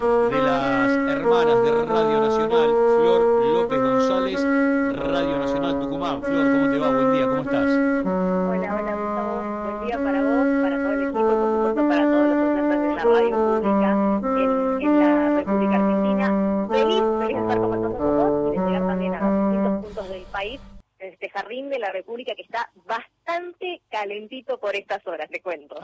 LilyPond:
\new Staff \with { instrumentName = "bassoon" } { \time 4/4 \tempo 4 = 97 ais8 c'8 cis'4 ais4 a4 | ais2 c'4 cis'4 | cis2 cis'4 c'4 | cis'4 fis4 gis2 |
cis'2 a4 d'4~ | d'4 ais8 a8 g4 c'4 | d'4 g2 a4 | a,4 d4 fis4 g4 | }